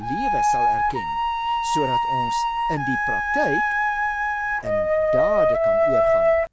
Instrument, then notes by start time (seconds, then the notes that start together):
flute
0.00 G#5
0.93 A#5
2.76 G#5
4.62 D#5
5.53 E5